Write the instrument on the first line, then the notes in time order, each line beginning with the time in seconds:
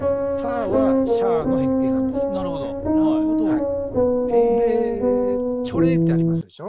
tuba
0.00 C#4
0.71 C4
1.07 A#3
1.44 C4
2.12 C#4
2.85 D#4
3.56 C#4
3.94 B3
4.30 A#3
5.00 B3
5.74 E3